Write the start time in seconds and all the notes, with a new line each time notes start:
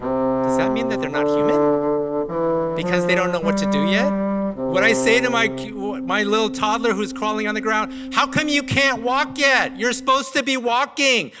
0.00 C3
1.11 D3
2.27 E3
2.81 F3
3.42 G3
4.54 C3
5.66 C4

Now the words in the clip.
Does that mean that they're not human? Because they don't know what to do yet? When I say to my, my little toddler who's crawling on the ground, How come you can't walk yet? You're supposed to be walking.